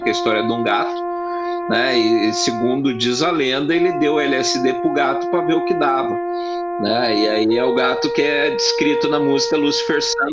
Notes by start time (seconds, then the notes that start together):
0.00 F4
2.80 F#4
3.72 F4
7.48 A#4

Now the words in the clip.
que é a história de um gato, né? E segundo diz a lenda, ele deu LSD pro gato para ver o que dava. Né? E aí é o gato que é descrito na música Lucifer Sun,